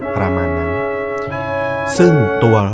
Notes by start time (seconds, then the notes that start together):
0.00 C#4 G#4 E5
1.29 E4 C#5 G#5
1.96 A3 C#4 F#5